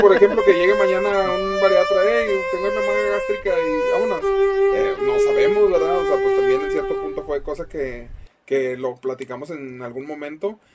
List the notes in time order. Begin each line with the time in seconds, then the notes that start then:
0.00 B4
0.37 C5
1.13 D5
2.26 C5
3.46 B4
4.20 G4
4.97 G#4
5.73 G4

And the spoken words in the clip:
por ejemplo, que llegue mañana un bariatra, hey, tengo la manga gástrica y vámonos. Eh, no sabemos, ¿verdad? O sea, pues también en cierto punto fue cosa que, que lo platicamos en algún momento